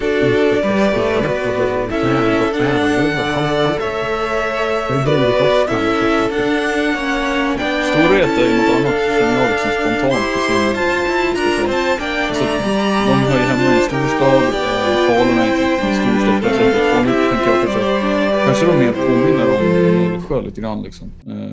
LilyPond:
<<
  \new Staff \with { instrumentName = "violin" } { \time 4/4 \tempo 4 = 95 d''2. e''4 | fis''2 e''2 | d''4 e''4 fis''2 | g''4 a''4 f''2 |
c'''4 a''4 ais''8 a''8 g''8 ais''8~ | ais''4 a''4 g''2~ | g''2 f''4 e''4 | d''2 c''2 | }
  \new Staff \with { instrumentName = "violin" } { \time 4/4 a'4 b'2 a'4~ | a'4 d''4 cis''2 | b'4 a'2 cis''4 | d''4 a'2. |
c''2 ais'8 c''8 d''4~ | d''4. c''8 ais'8 c''8 d''4 | c''4. b'8 a'4 g'8 c''8~ | c''4 b'4 g'4 a'4 | }
  \new Staff \with { instrumentName = "viola" } { \time 4/4 fis'4 g'4 fis'4 e'4 | d'4 a'2. | fis'4 e'4 d'4 cis'4 | d'4 e'4 d'2 |
g'4 f'2 d'4 | g'4. f'8 g'4. f'8 | e'4 d'4 c'8 d'8 e'8 f'8 | g'8 d'8 g'8 f'8 e'4 f'4 | }
  \new Staff \with { instrumentName = "cello" } { \time 4/4 d'4 g8 a8 b4 cis'4 | d'4 d4 a2 | b4 cis'4 d'4 ais4 | b4 cis'4 d'2 |
e'4 f'8 e'8 d'8 c'8 ais8 a8 | g4 d'4 dis'4 b4 | c'4 g4 a8 b8 c'4 | g2 c4 f4 | }
>>